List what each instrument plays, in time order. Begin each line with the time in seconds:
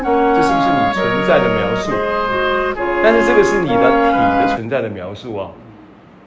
0.00 bassoon A#3, clarinet C#4, oboe C#5, flute F#5
0.48 bassoon G#3, flute F5
0.94 bassoon F#3, clarinet A#4, flute D#5
1.83 bassoon G#3, clarinet G#4
1.89 oboe C5
2.29 clarinet F#4
2.75 bassoon C#3, clarinet F4, oboe G#4, flute C#5
3.66 bassoon A#3, clarinet C#4, oboe C#5, flute F5
4.12 bassoon G#3, oboe B4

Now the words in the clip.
这是不是你存在的描述？但是这个是你的体的存在的描述哦，